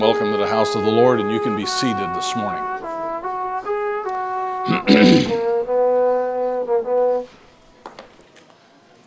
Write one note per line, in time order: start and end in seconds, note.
0.00 1.61 G#4
1.61 2.82 F#4
2.82 3.22 E4
3.23 3.63 F#4
3.65 4.05 G#4
4.05 4.83 F#4
4.83 5.23 B3
5.27 5.65 A#3
5.65 6.65 B3
6.65 6.83 A#3
6.83 7.23 B3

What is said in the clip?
Welcome to the house of the Lord, and you can be seated this morning.